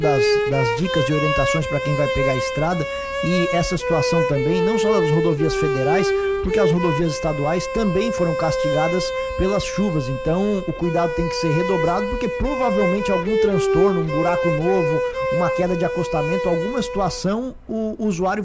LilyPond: \new Staff \with { instrumentName = "violin" } { \time 4/4 \tempo 4 = 111 gis'4 ais'8 c''8 cis''4 c''4~ | c''4 cis''2 b'4 | a'2 g'2 | a'8 b'8 c''2.~ |
c''1 | b'2. c''4 | b'8 a'8 g'4 c''4 b'4 | c''4 b'2. | }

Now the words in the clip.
das, das dicas e orientações para quem vai pegar a estrada e essa situação também, não só das rodovias federais, porque as rodovias estaduais também foram castigadas pelas chuvas. Então, o cuidado tem que ser redobrado, porque provavelmente algum transtorno, um buraco novo, uma queda de acostamento, alguma situação o, o usuário